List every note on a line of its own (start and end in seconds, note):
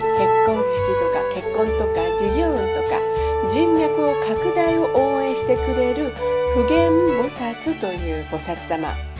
0.00 0.55 A4
0.55 1.39 B4
1.42 6.18 A4
6.18 7.28 B4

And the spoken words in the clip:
結婚式とか結婚とか事業運とか人脈を拡大を応援してくれる普賢菩薩という菩薩様。